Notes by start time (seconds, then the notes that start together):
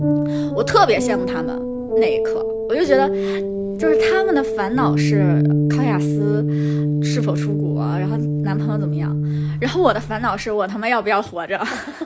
0.00 D4
0.47 C#4
0.95 B3
1.88 A3
2.85 G3
3.79 A3
4.74 D3